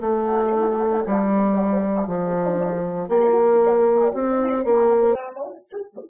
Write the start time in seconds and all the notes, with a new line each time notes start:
0.00 A3
1.06 G3
2.07 F3
3.08 A#3
4.13 C4
4.64 A#3